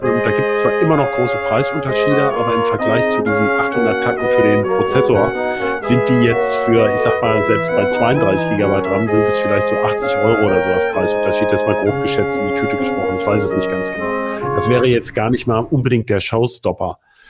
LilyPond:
<<
  \new Staff \with { instrumentName = "trumpet" } { \time 4/4 \tempo 4 = 129 dis''2 f''2 | dis''4 cis''4 dis''4 f''4 | fis''4 dis''4 cis''4 fis''4~ | fis''8 e''2 dis''4 e''8~ |
e''8 fis''4 gis''4 fis''8 e''8 dis''8~ | dis''4. f''4 g''4 gis''8~ | gis''4. f''2~ f''8~ | f''4 dis''2 cis''4 | }
  \new Staff \with { instrumentName = "horn" } { \time 4/4 c''2 cis''2 | c''4 ais'4 gis'2 | fis'1~ | fis'8 b'4 cis''4 b'4.~ |
b'2~ b'8 ais'4 c''8~ | c''4. cis''2 c''8~ | c''4. gis'2~ gis'8 | ais'2 gis'2 | }
  \new Staff \with { instrumentName = "trombone" } { \time 4/4 gis'1~ | gis'8 fis'8 f'4 dis'4 cis'4~ | cis'4 b4 ais8 b8 cis'8 dis'8 | cis'8 gis'4 fis'2 e'8~ |
e'4 dis'8 e'8 dis'8 cis'4 gis'8~ | gis'2~ gis'8 ais'4 dis'8~ | dis'4. cis'2~ cis'8~ | cis'2 c'4 f'4 | }
  \new Staff \with { instrumentName = "tuba" } { \time 4/4 gis2 cis'2 | gis4 ais4 c'4 cis'4 | ais4 b4 fis8 gis8 ais8 b8 | ais8 gis4 ais4 b8 a8 gis8 |
e8 b4 e4 fis4 gis8~ | gis4. cis'4 ais4 gis8~ | gis4. cis4 cis'4 c'8 | ais8 gis8 fis4 gis4 cis4 | }
>>